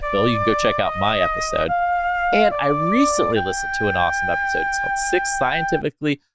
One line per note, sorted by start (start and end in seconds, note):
0.01 0.83 D5
0.83 1.66 D#5
1.67 2.50 F5
2.50 3.34 D5
3.34 5.82 G5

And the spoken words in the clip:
Phil. You can go check out my episode. And I recently listened to an awesome episode. It's called Six Scientifically